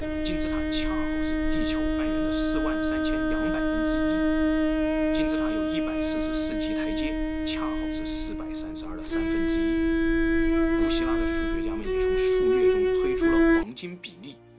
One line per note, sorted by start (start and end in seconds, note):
0.00 9.09 D#4
9.10 11.83 E4
11.84 13.20 F#4
13.20 13.63 E4